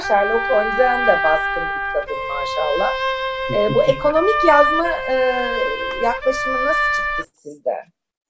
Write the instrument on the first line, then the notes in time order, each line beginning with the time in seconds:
oboe
0.01 G4
2.07 C5
4.14 D5
4.83 C5
6.21 D5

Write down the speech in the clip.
Sherlock Holmes'en de baskın bir kadın maşallah. E, bu ekonomik yazma e, yaklaşımı nasıl çıktı sizde?